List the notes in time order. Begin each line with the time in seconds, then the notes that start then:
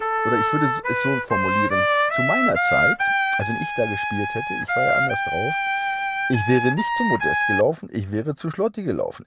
0.00 A4
0.83 B4
1.30 C5
1.70 D5
2.10 E5
2.54 F5
2.98 G5
3.40 G#5
4.67 F5
5.09 G5
6.33 G#5
6.76 A#5
7.19 G#5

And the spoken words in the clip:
oder ich würde es so formulieren, zu meiner Zeit, also wenn ich da gespielt hätte, ich war ja anders drauf, ich wäre nicht zu Modest gelaufen, ich wäre zu Schlotti gelaufen.